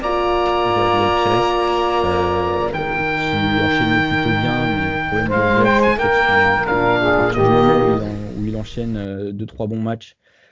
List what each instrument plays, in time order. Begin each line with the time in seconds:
0.00 cello A#3, horn F4, saxophone D5, oboe A#5
2.73 cello D#3, horn D#4, saxophone A#4, oboe G5
5.28 cello G#3, saxophone C5, oboe F5
5.64 oboe G5
5.81 oboe G#5
5.97 cello A#3, saxophone A#4, oboe G5
6.66 cello A#2, horn D4, oboe F5
6.99 saxophone G#4
7.33 cello D#3, horn A#3, saxophone G4, oboe D#5